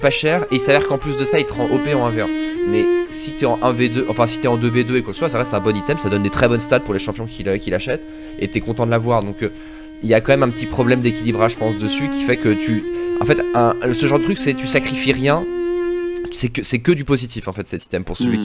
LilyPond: \new Staff \with { instrumentName = "viola" } { \time 4/4 \tempo 4 = 117 ais'8 gis'8 g'4 gis'4 d'4 | dis'4 f'4 dis'2~ | dis'2 d'2~ | d'2 dis'2~ |
dis'1 | f'8 dis'8 cis'8 dis'8 f'8 dis'8 cis'4 | dis'4 f'2 e'4 | c'2 f'2 | }